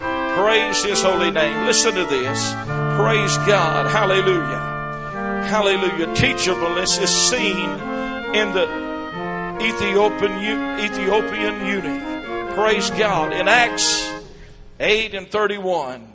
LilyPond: <<
  \new Staff \with { instrumentName = "oboe" } { \time 4/4 \tempo 4 = 135 c''4 d''4 e''4 f''4 | e''2 d''2~ | d''1~ | d''8 dis''4 f''8 dis''8 d''4 c''8 |
d''8 dis''4 f''2 dis''8~ | dis''4. cis''4 dis''4 f''8~ | f''8 dis''2 f''4.~ | f''8 dis''8 cis''8 c''8 cis''8 c''8 ais'8 c''8 | }
  \new Staff \with { instrumentName = "oboe" } { \time 4/4 g'4. a'8 b'4 a'4~ | a'8 ais'8 a'8 g'8 f'2~ | f'2.~ f'8 g'8~ | g'8 ais'4 c''4 ais'4 a'8~ |
a'8 ais'4 c''4 ais'4.~ | ais'8 a'4 ais'4 gis'4.~ | gis'2.~ gis'8 cis''8 | c''8 ais'8 gis'8 g'4 gis'4. | }
  \new Staff \with { instrumentName = "saxophone" } { \time 4/4 e'4 d'4 g'4 e'8 d'8~ | d'4 cis'4 a2~ | a2.~ a8 ais8~ | ais8 g'4 f'2~ f'8~ |
f'8 dis'8 d'8 c'4 cis'4 dis'8~ | dis'8 f'2 dis'4 cis'8~ | cis'8 c'8 cis'8 dis'8 c'8 cis'8 dis'8 f'8~ | f'8 ais4 dis'2~ dis'8 | }
  \new Staff \with { instrumentName = "double bass" } { \time 4/4 c'4 b4 a8 g8 a4~ | a4 a,4 d2~ | d2.~ d8 g8~ | g4. a4 ais4 f8~ |
f8 g4 a4 ais4 c'8~ | c'8 f4 ais4 c'4 cis'8~ | cis'8 gis8 ais8 c'8 gis8 cis'8 c'8 ais8 | gis8 g8 f8 dis4 gis4. | }
>>